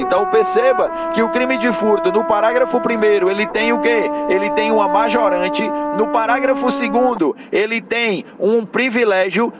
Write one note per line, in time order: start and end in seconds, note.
0.00 0.85 F#4
0.85 3.54 E4
3.57 6.24 D4
6.24 7.14 C#4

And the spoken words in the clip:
Então, perceba que o crime de furto, no parágrafo primeiro, ele tem o quê? Ele tem uma majorante. No parágrafo segundo, ele tem um privilégio.